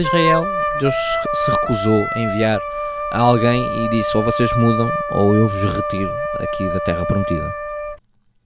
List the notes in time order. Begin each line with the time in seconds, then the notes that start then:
0.03 C5
0.41 D5
0.83 E5
1.23 D5
1.65 E5
2.51 D5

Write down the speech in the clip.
de Israel, Deus se recusou a enviar a alguém e disse: ou vocês mudam, ou eu vos retiro aqui da terra prometida.